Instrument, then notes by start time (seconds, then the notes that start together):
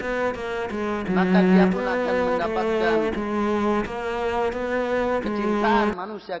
cello
0.00 B3
0.34 A#3
0.70 G#3
1.08 F#3
1.72 B3
2.42 A3
3.15 G#3
3.85 A#3
4.52 B3
5.24 G#3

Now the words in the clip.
maka dia pun akan mendapatkan kecintaan manusia